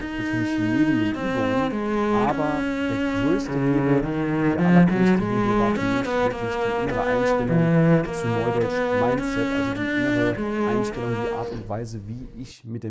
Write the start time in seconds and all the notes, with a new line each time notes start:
0.00 D#4
1.15 C4
1.71 G#3
2.30 C#4
3.47 C#3
4.03 D#3
4.58 F3
4.90 F#3
5.19 G#3
5.76 C#4
6.05 B3
6.31 A#3
6.90 B3
7.48 E3
8.05 A#3
8.61 B3
9.18 C#4
9.76 D4
10.36 G#3
10.93 A#3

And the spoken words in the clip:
natürlich neben den Übungen, aber der größte Hebel, der allergrößte Hebel war für mich wirklich die innere Einstellung zu Neudeutsch Mindset, also die innere Einstellung, die Art und Weise, wie ich mit der